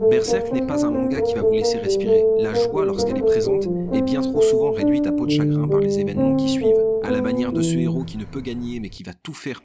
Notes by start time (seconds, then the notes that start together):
0.00 A3
0.27 A#3
0.50 C4
0.69 D4
0.92 C4
1.15 A#3
1.40 A3
1.61 A#3
1.83 G3
2.05 A3
2.52 A#3
2.73 G3
2.98 A#3
3.10 C4
3.20 A3
3.44 G3
3.64 F3
3.90 C4
4.34 A3
4.79 D4
5.24 D3
5.68 G3
6.16 C4
6.61 A3
7.07 B3
7.51 E3